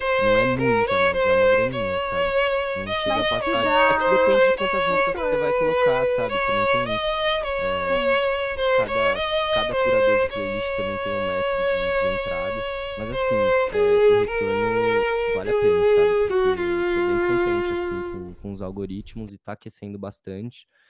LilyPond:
\new Staff \with { instrumentName = "violin" } { \time 4/4 \tempo 4 = 105 c''4 ais'8 cis''8 c''4 cis''4~ | cis''4 dis''4 cis''4 c''4 | cis''4 b'2 cis''4 | dis''4 cis''2 c''8 cis''8 |
dis''4 c''4 cis''2~ | cis''2. c''4 | gis'4 ais'2 gis'4~ | gis'8 fis'8 f'2. | }